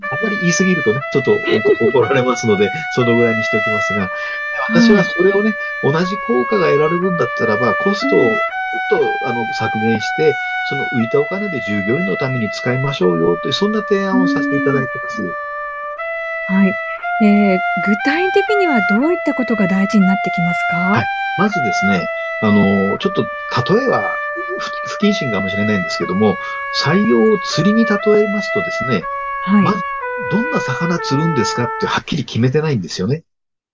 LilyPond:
\new Staff \with { instrumentName = "trumpet" } { \time 4/4 \tempo 4 = 60 d''4 e''4 fis''4 e''4 | d''2 cis''4 d''4 | e''8 fis''8 g''4 fis''4 e''4~ | e''4 d''2. |
e''4 f''4 g''8 f''8 e''4 | f''4 g''8 f''8 e''4 d''4~ | d''4 e''4 cis''4. d''8 | e''4 cis''4 b'4 a'4 | }